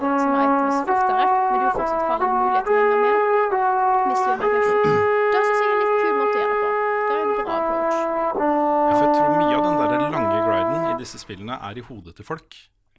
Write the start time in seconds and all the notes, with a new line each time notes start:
0.00 C#4
0.87 F#4
1.77 E4
2.20 F#4
2.65 G#4
3.51 F#4
4.41 G#4
7.46 E4
8.37 D4
10.13 E4